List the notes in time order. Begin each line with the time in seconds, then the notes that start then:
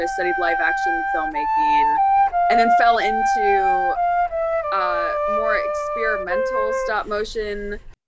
0.00 G5
1.33 A5
1.96 G5
2.31 F5
2.99 G5
3.95 F5
4.30 E5
4.62 D5
6.28 C5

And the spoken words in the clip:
I studied live action filmmaking and then fell into uh, more experimental stop motion,